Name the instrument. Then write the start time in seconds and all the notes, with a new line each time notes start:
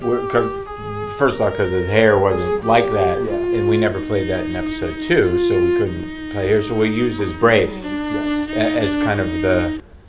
viola
0.01 G4
0.66 G#4
1.31 A#4
2.29 G#4
2.62 G4
3.28 F4
3.92 D#4
5.22 F4
5.85 D#4
7.83 D4
8.48 D#4
8.78 D4
9.12 D#4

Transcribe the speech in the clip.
Because first off, because his hair wasn't like that, Yeah. and we never played that in episode two, so we couldn't play here. So we used his brace Yes. as kind of the